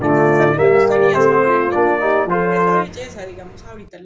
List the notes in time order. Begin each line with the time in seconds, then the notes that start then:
0.00 D3 A3 F4 D5
0.55 G3 A#3 G4 E5
0.91 D5
1.14 A3 C4 C5
1.44 F4
1.71 A#3 D4 D5
1.99 D#4 G4
2.25 F3 F4 A4 C5